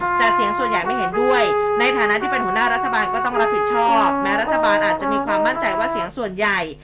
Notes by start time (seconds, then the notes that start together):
0.00 F4
0.85 F#4
1.12 G#4
2.20 F#4
3.33 G#4
3.87 C#4
4.45 D#4
4.99 C#4
5.27 D#4
5.54 E4